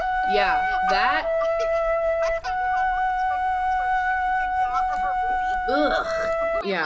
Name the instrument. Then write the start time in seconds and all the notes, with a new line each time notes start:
flute
0.00 F#5
1.21 E5
2.42 F#5
6.02 E5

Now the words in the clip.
yeah. That I, kind of almost expected her to start shooting things out of her booty. ugh, when, Yeah.